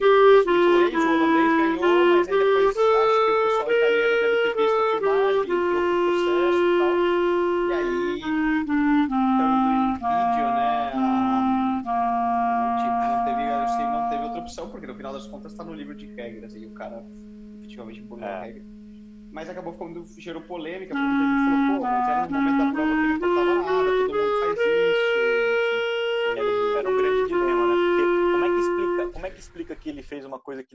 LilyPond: \new Staff \with { instrumentName = "clarinet" } { \time 4/4 \tempo 4 = 66 g'8 f'8 e'4 f'8 g'8 a'4 | ais'4 a'8 g'8 f'2~ | f'4 dis'8 d'8 c'4 ais4 | c'4 ais2. |
gis1~ | gis2. cis'4 | b8 cis'8 dis'8 f'8 fis'8 gis'8 ais'4~ | ais'4 gis'8 fis'8 f'2 | }